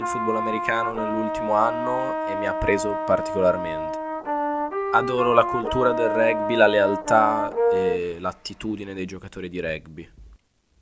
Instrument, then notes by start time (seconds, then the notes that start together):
trombone
0.00 F4
0.96 D#4
4.25 D4
4.71 G4
5.17 F4
5.66 D#4
7.04 D4
7.52 A#3